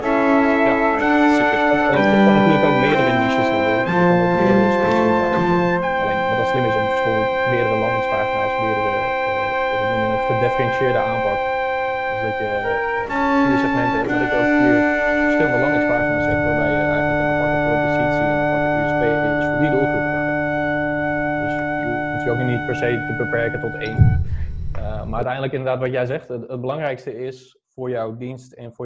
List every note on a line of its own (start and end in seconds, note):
0.00 0.96 C#4
0.00 0.98 E4
0.00 1.94 A4
0.00 1.00 E5
0.96 1.93 D4
0.96 2.91 D4
0.96 1.96 F#5
1.94 2.91 G3
1.94 2.91 B4
1.94 3.85 G5
2.91 3.86 C4
2.91 3.88 E4
2.91 12.61 C5
3.85 4.35 F3
3.85 5.83 F4
3.85 5.79 A5
4.36 4.84 G3
4.86 5.34 A3
5.36 5.80 F3
5.80 13.06 C4
5.80 14.05 E4
5.80 13.07 G5
12.63 13.08 A#4
13.08 14.04 C#4
13.08 24.21 A4
13.08 14.05 A5
14.06 15.97 D4
14.06 24.23 D4
14.06 24.23 F#5
15.97 24.20 D3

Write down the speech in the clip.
Ja. Right, super. En, je kan natuurlijk ook meerdere niches hebben, dus je kan ook meerdere specialisaties hebben. Alleen wat dan slim is om bijvoorbeeld meerdere landingspagina's, meerdere, uh, dat noem je een gedifferentieerde aanpak. Dus dat je uh, vier segmenten hebt, maar dat je ook vier verschillende landingspagina's hebt, waarbij je eigenlijk een aparte propositie en aparte USP's voor die doelgroep hebt. Dus je hoeft je ook niet per se te beperken tot één. Uh, maar uiteindelijk inderdaad wat jij zegt, het, belangrijkste is voor jouw dienst en voor